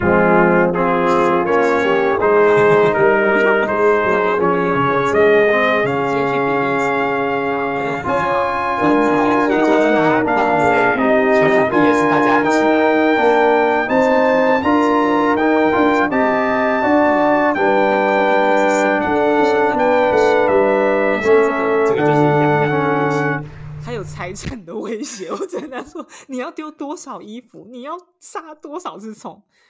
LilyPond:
<<
  \new Staff \with { instrumentName = "trumpet" } { \time 4/4 \tempo 4 = 82 f'4 gis'4 cis''4 c''4 | ais'4 c''4 cis''4 dis''4 | f''2. gis''4~ | gis''4 fis''4 f''4 dis''4 |
gis''4 g''2 a''4 | ais''4 g''4 a''2 | g''2 fis''4 g''8 fis''8 | e''2 fis''2 | }
  \new Staff \with { instrumentName = "horn" } { \time 4/4 c'4 f'4. g'8 gis'4 | ais'4 gis'2.~ | gis'2. cis''4 | ais'2~ ais'8 gis'8 g'4 |
ais'2. c''4 | ais'2 dis''4 d''4 | b'2 a'4 b'4~ | b'4 a'2. | }
  \new Staff \with { instrumentName = "trombone" } { \time 4/4 gis4 c'4 cis'4 dis'4~ | dis'2 cis'4. c'8 | cis'2. f'4~ | f'4 dis'4 d'4 dis'4 |
f'4 dis'4 d'4 dis'4 | f'4 dis'8 f'8 g'4 fis'4 | d'1~ | d'4 cis'4 d'4 cis'4 | }
  \new Staff \with { instrumentName = "tuba" } { \time 4/4 f2 ais4 gis4 | g4 gis8 fis8 f8 cis8 gis4 | cis2. cis'4 | d'4 dis'4 ais4 c'4 |
d'4 dis'4 ais4 c'4 | d'4 dis'8 d'8 c'4 d'4 | g2 d'8 cis'8 b8 a8 | g4 a4 d2 | }
>>